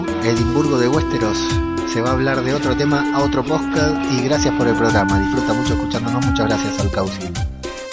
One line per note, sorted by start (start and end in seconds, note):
0.00 2.56 E4
2.56 3.42 D4
3.45 4.28 C#4
4.28 5.98 D4
5.98 6.84 C#4